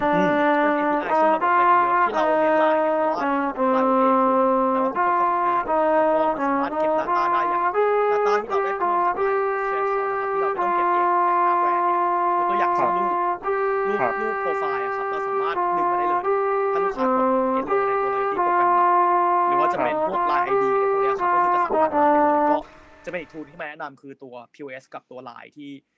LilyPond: \new Staff \with { instrumentName = "trombone" } { \time 4/4 \tempo 4 = 85 d'4. dis'8 f'4 dis'4~ | dis'8 cis'8 c'2 f'4 | dis'4 cis'8 dis'8 f'4 gis'4 | g'8 f'8 g'2 f'4~ |
f'2. g'4~ | g'2 f'4 g'4 | c'4 g'4 f'2 | dis'8 f'8 g'4 f'8. dis'16 d'4 | }